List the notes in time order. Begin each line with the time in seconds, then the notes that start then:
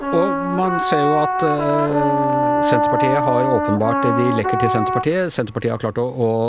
0.00 C#4
0.63 F#4
1.58 E4
1.90 D4
3.80 C#4
4.43 F#4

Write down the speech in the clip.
Og man ser jo at uh, Senterpartiet har åpenbart De lekker til Senterpartiet. Senterpartiet har klart å, å,